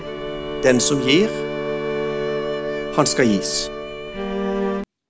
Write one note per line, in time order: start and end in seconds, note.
0.00 4.12 D3
0.00 4.14 A3
0.00 4.14 F#4
0.00 4.82 D5
4.13 4.84 G3
4.13 4.84 A#3
4.13 4.84 G4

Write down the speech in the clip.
den som gir, han skal gis.